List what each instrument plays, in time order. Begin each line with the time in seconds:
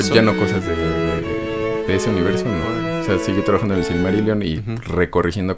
0.00 cello F#3, viola D#4, violin A4 F#5
0.60 cello E3, viola E4, violin G#4 E5
1.22 cello A3, violin A4 C#5
1.84 cello G#3, viola F#4, violin D#5
2.14 cello F#3
2.45 cello G#3, viola E4, violin B4 E5
2.74 cello E3
3.06 cello A3, violin C#5
3.36 cello G#3
3.68 cello A3, viola C#4, violin A4 F#5
3.98 cello F#3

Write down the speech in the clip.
ya no cosas de, de, de ese universo, ¿no? Órale. O sea, siguió trabajando en el Silmarillion y recorrigiendo